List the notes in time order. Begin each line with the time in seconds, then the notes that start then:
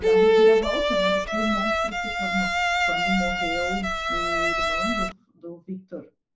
0.02 A4
0.62 D5
1.27 E5
1.91 F5
3.83 E5